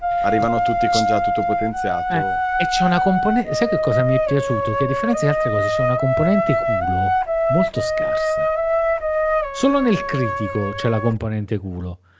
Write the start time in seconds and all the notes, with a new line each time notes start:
0.00 F5
1.71 F#5
3.44 D#5
4.27 C#5
5.12 D#5
5.97 E5
6.81 F#5
7.26 E5
7.73 D#5
8.56 E5
9.00 D#5
9.42 C#5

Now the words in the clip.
arrivano tutti con già tutto potenziato, Eh, e c'è una componente, sai che cosa mi è piaciuto? Che a differenza di altre cose c'è una componente culo molto scarsa. Solo nel critico c'è la componente culo.